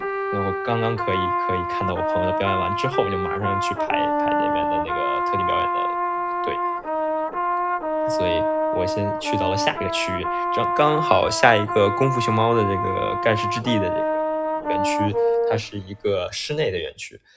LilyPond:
\new Staff \with { instrumentName = "trombone" } { \time 4/4 \tempo 4 = 123 g'2 f'2 | dis'4 f'4 g'4 f'8. dis'16 | d'2 f'2~ | f'2 dis'4 f'4 |
dis'2. d'4 | e'4 f'2 e'4 | f'1 | dis'2 d'4 ais4 | }